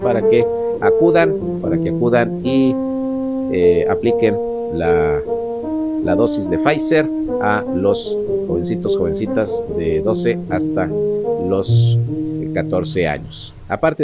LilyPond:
\new Staff \with { instrumentName = "tuba" } { \time 4/4 \tempo 4 = 149 g8 a8 ais4 a4 g8 f8 | e4 f4 c'2~ | c'4 a4 ais2 | a4 ais4 dis'4 d'4 |
dis'2 b4 c'8 ais8 | gis8 g8 f4 g4 c'8 ais8 | gis8 g8 f4 dis4 gis4 | ais4 ais,4 dis2 | }